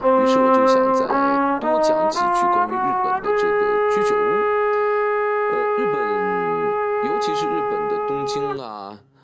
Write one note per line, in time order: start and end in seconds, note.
0.01 1.09 C4
1.10 1.61 C#4
1.61 2.14 D#4
2.14 2.68 F4
2.69 3.22 F#4
3.24 8.57 G#4